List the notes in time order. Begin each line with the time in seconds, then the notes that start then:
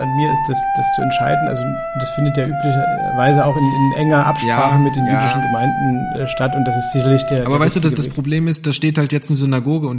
0.00 A5
0.51 G5
0.99 F5
1.48 E5
2.49 F5
2.97 G5
3.47 A#5
3.97 A5
4.96 G5
5.92 F#5
6.18 E5
6.44 F#5
6.92 E5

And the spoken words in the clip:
an mir ist, das, das zu entscheiden. Also das findet ja üblicherweise auch in, in enger Absprache ja, mit den ja. jüdischen Gemeinden äh, statt und das ist sicherlich der. Aber der weißt du, dass das Problem ist, da steht halt jetzt eine Synagoge und